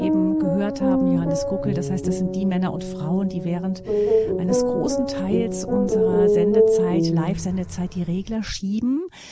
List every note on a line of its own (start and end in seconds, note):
0.00 0.41 D#4
0.41 0.80 C#4
0.80 1.20 C4
1.25 1.63 C#4
1.63 2.03 C#3
2.03 3.86 F#3
3.87 4.06 G#3
4.06 4.26 A3
4.27 4.47 F#3
4.48 4.88 B3
4.88 5.28 C#4
5.30 5.68 F#3
5.68 5.88 B3
5.89 6.09 A3
6.11 6.51 G#3
6.52 6.90 A3
6.90 7.30 E3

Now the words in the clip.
eben gehört haben, Johannes Guckel. Das heißt, das sind die Männer und Frauen, die während eines großen Teils unserer Sendezeit, Live-Sendezeit, die Regler schieben.